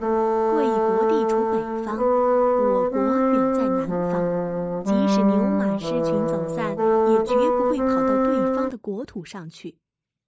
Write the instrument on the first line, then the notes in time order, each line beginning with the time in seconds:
bassoon
0.00 A3
1.96 B3
2.90 C4
3.87 F3
4.83 G3
5.80 E3
6.76 A3
7.25 B3
7.76 C4